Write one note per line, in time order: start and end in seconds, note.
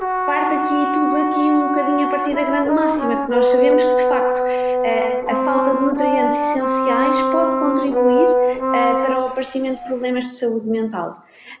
0.00 2.31 F#4
2.32 2.65 E4
2.67 2.97 D#4
2.97 3.28 C#4
3.28 5.26 B3
5.28 5.94 C4
5.94 6.58 D4
6.58 7.90 C4
7.92 8.58 B3
8.58 9.24 C4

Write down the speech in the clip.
parte aqui tudo aqui um bocadinho a partir da grande máxima, que nós sabemos que de facto a falta de nutrientes essenciais pode contribuir para o aparecimento de problemas de saúde mental.